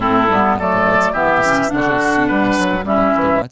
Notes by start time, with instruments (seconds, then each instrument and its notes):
0.00 bassoon A3, clarinet C4, oboe E4, flute A4
0.29 bassoon G3, clarinet B3
0.58 bassoon F#3, clarinet A3, oboe A4, flute D5
1.12 bassoon E3, clarinet B3, oboe G4, flute E5
1.44 clarinet C#4
1.67 bassoon D3, clarinet D4, flute F#5
1.75 oboe F#4
2.27 bassoon G3, oboe B4
2.58 bassoon F#3
2.84 bassoon G3, clarinet C#4, oboe E4, flute E5
3.15 bassoon E3